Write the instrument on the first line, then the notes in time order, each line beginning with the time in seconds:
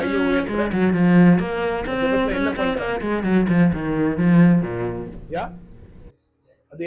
cello
0.00 C#4
0.48 G#3
0.72 F#3
0.93 F3
1.39 A#3
1.86 C4
2.32 C#4
2.56 C4
2.77 A#3
3.01 G#3
3.23 F#3
3.49 F3
3.73 D#3
4.17 F3
4.61 A#2